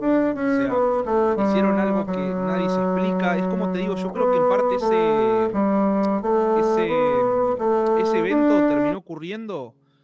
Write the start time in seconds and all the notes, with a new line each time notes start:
0.00 D4
0.34 C#4
0.68 B3
1.05 A3
1.35 G3
2.06 F#3
4.14 B3
4.79 A3
5.53 G3
6.21 A3
6.87 B3
7.58 A3
8.28 D4